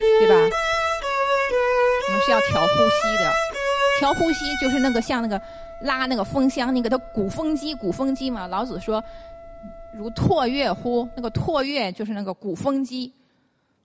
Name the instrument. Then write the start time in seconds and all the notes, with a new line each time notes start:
violin
0.00 A4
0.51 E5
1.02 C#5
1.50 B4
2.01 C#5
2.50 D5
3.00 E5
3.54 C#5
4.06 F#5
5.04 E5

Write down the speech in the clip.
对吧？我们是要调呼吸的，调呼吸就是那个像那个拉那个风箱，你给它鼓风机，鼓风机嘛。老子说，如唾跃乎？那个唾月就是那个鼓风机。